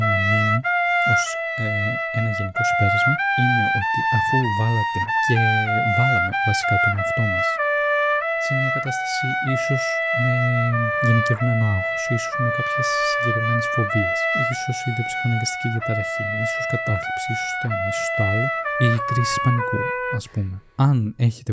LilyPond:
\new Staff \with { instrumentName = "trumpet" } { \time 4/4 \tempo 4 = 95 e''4 f''4 e''2 | f''4 g''4 a''4 ais''4 | a''8 g''8 f''4 g''8 f''8 e''4 | d''4 e''4 fis''4 e''4~ |
e''4 d''4 e''4. d''8~ | d''2 e''4 fis''4~ | fis''4 e''2 fis''4 | e''4. d''8 cis''4 b'4 | }